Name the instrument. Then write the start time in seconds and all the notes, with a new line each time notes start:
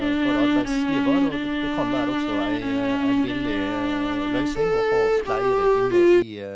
viola
0.00 D4
0.64 C#4
1.30 D4
2.61 C#4
3.27 D4
4.55 A4
5.25 G4
5.90 F4